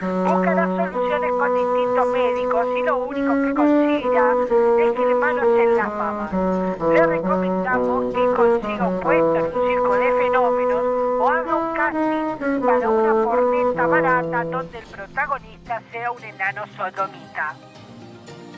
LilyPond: \new Staff \with { instrumentName = "bassoon" } { \time 4/4 \tempo 4 = 131 fis2 b2~ | b2~ b8. cis'4 d'16~ | d'8. b4 ais4 b4 ais16~ | ais8. gis4 fis4 e4 fis16~ |
fis8. b,4 b8 ais8 gis8 fis8 e16~ | e8. b2.~ b16~ | b4 e'4 dis'4 cis'8 b8 | a4 b4 e2 | }